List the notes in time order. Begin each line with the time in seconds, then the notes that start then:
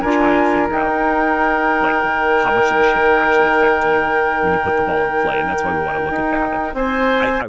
0.00 D4 F4 A#4 G#5
0.68 D#4 G5
2.03 D#3
6.09 D#4
6.73 C4 C5 G#5